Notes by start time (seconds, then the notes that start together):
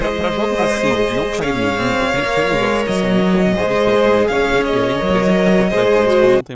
0.00 G#3 G#4 C5 D#5
1.40 C#4 C#5 F5
1.77 C4
2.15 A#3 A#4
2.50 G#3
2.86 F#3 D#5
3.56 G#3 G#4 C5
4.27 C#4 C#5 F5
4.65 D#5
4.97 F#3 A#4
5.69 G#3 G#4 C5
6.06 F#4